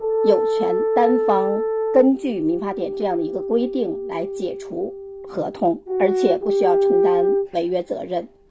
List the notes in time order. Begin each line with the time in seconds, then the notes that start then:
0.00 A4
2.12 G4
5.86 F#4
6.41 G4